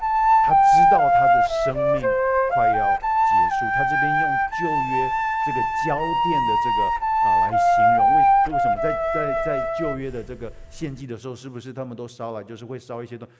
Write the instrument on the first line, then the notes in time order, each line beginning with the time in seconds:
flute
0.00 A5
0.50 G5
0.98 F5
1.48 E5
1.74 D5
2.02 C5
2.50 F5
2.73 G5
3.01 A5
3.50 G5
4.50 A5
5.98 A#5
7.00 A5
7.50 F5
7.97 G5
8.51 F5
8.76 E5